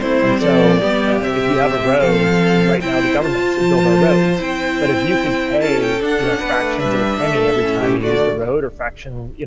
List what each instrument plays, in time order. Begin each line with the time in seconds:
0.00 cello A3, viola C4, violin E4 C5
0.22 cello G3
0.39 cello F3, violin A4 D5
0.80 cello G3, viola B3, violin G4
1.19 cello C3, viola C4, violin E5
1.99 cello F3, violin A4 F5
2.80 cello C4, viola E4, violin C5 G5
3.20 viola F4, cello F4, violin A5
3.59 cello F3
4.37 cello C4, viola E4, violin G5
5.60 cello C#4, violin A4 A5
5.81 violin G5
6.01 viola D4, cello D4, violin F#5
6.21 cello C#4
6.39 cello B3, violin B4
6.60 cello A3
6.79 cello G3, violin E5
7.18 cello A3, violin A4
7.60 cello A2, viola C#4
7.80 violin G4
8.00 cello D3, viola A3, violin F#4 D5